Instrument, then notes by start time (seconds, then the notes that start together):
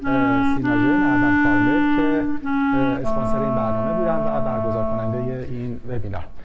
clarinet
0.00 C#4
0.60 D4
2.41 C#4
3.01 A3